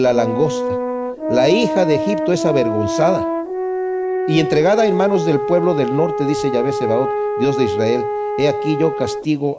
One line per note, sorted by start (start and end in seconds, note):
0.04 1.17 B3
1.17 2.32 D#4
2.32 3.45 E4
3.45 4.60 F#4
4.60 9.22 G#4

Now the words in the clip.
la langosta. La hija de Egipto es avergonzada y entregada en manos del pueblo del norte, dice Yahvé Sebaot, Dios de Israel. He aquí yo castigo